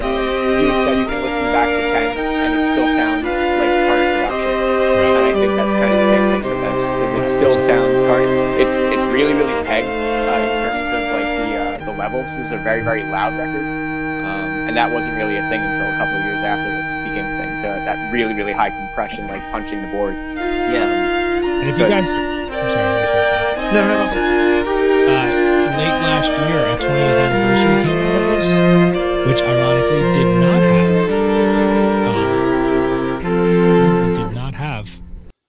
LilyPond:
<<
  \new Staff \with { instrumentName = "violin" } { \time 4/4 \tempo 4 = 56 dis''4 f''4 g''4 f''4 | dis''4 d''4 c''2~ | c''4 f''2 g''4~ | g''1~ |
g''2. f''4 | ais''4 g''4 gis''4 g''4~ | g''4 f''4 dis''4 d''4 | c''4 ais'2 a'4 | }
  \new Staff \with { instrumentName = "violin" } { \time 4/4 g'4 ais'2 b'4 | c''4 b'4 g'2~ | g'4 c''4 ais'2~ | ais'1~ |
ais'1~ | ais'4 d''4 dis''8 ais'4. | dis''8 d''8 c''8 ais'8 c''4. ais'8~ | ais'8 a'4. g'4 f'4 | }
  \new Staff \with { instrumentName = "viola" } { \time 4/4 c'4 d'4 dis'4 f'4 | g'4. f'8 dis'2~ | dis'2 d'4 dis'4~ | dis'1~ |
dis'2. f'4~ | f'4 ais'4 dis'8 f'8 g'8 f'8 | dis'4 f'2.~ | f'8. dis'16 d'4 e'4 c'4 | }
  \new Staff \with { instrumentName = "cello" } { \time 4/4 c'4 ais4 dis'4 d'4 | c'4 g4 c2 | c'8 ais8 a4 ais4 dis4~ | dis1~ |
dis2 dis'2 | d'4 c'8 ais8 c'8 d'8 dis'8 d'8 | c'8 ais8 a8 g8 a8 f8 ais4 | f4 g4 c4 f4 | }
>>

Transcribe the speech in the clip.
um, you had said you can listen back to ten and it still sounds like current production. right. And I think that's kind of the same thing for this. Is it still sounds current? It's it's really really pegged uh, in terms of like the uh, the levels. This is a very very loud record, um, and that wasn't really a thing until a couple of years after this became a thing. So that really really high compression, like punching the board. Yeah. Um, And if so you guys, are, I'm sorry, I interrupted you. no, no, go ahead. Uh, late last year, a 20th anniversary came out of this, which ironically did not have, um, no, it did not have